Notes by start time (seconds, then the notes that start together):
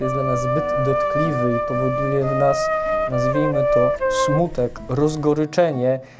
0.00 D5
2.20 D#5
3.11 D5
3.33 C5
3.52 D5
3.99 C5